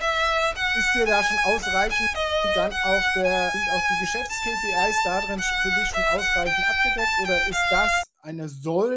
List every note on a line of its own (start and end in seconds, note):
0.00 0.54 E5
0.56 1.05 F#5
1.05 1.59 G#5
1.62 1.88 F#5
1.90 2.14 G#5
2.14 2.68 D#5
2.71 3.24 F#5
3.24 4.29 G#5
4.29 5.36 A5
5.38 5.91 F#5
5.93 6.18 E5
6.18 6.45 F#5
6.45 6.98 G5
6.98 7.24 A5
7.24 7.51 G5
7.51 8.03 F5